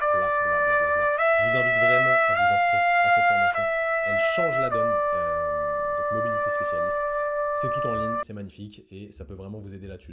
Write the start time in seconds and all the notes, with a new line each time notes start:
0.00 D5
1.18 E5
2.35 F5
3.53 E5
4.70 D5